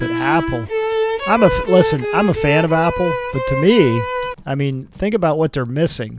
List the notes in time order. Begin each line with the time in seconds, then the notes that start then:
0.00 E4
0.68 A4
1.18 C#5
1.34 B4
1.65 A4
2.00 G#4
2.34 A4
2.68 B4
3.32 C5
3.68 B4